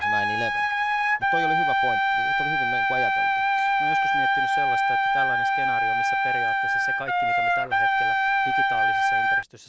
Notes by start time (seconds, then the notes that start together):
0.00 G#5
1.20 G5
7.06 F5
7.70 G5